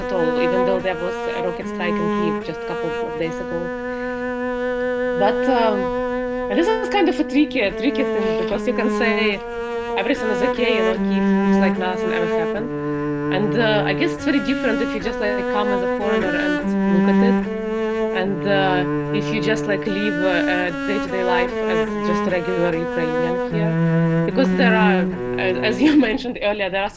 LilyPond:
\new Staff \with { instrumentName = "cello" } { \time 4/4 \tempo 4 = 74 b4 ais4 gis4 ais4 | b1~ | b4. a4 gis4 ais8~ | ais8 b8 a8 g4 a4 d8~ |
d4. cis'4 b4~ b16 a16 | d'8 g4 a4 d4.~ | d8 d'4 cis'8 b8 a8 gis8 ais8 | b4 e4 fis4 b,4 | }